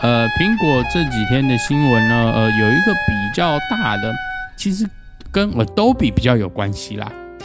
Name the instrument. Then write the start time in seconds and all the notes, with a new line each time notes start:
oboe
0.00 G#5
0.56 A5
0.82 G#5
1.10 F#5
1.41 G#5
1.71 A5
2.26 G#5
3.37 F#5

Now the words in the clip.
呃，苹果这几天的新闻呢，呃，有一个比较大的，其实 跟 Adobe 比较有关系啦。